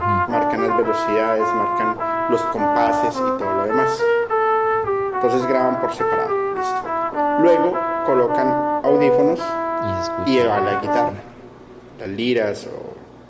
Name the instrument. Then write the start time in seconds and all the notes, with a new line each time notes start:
trombone
0.00 F4
0.29 D4
0.57 G4
0.68 F4
0.83 E4
1.39 F4
1.99 E4
2.57 D4
3.13 C4
3.40 E4
3.68 A4
3.98 A#4
4.29 A4
4.84 G4
5.13 F#4
5.40 E4
5.99 A4
6.27 G4
6.55 F#4
6.84 E4
7.13 D4
7.73 E4
8.26 D4
8.83 B3
9.38 E4
10.55 F#4
10.84 D4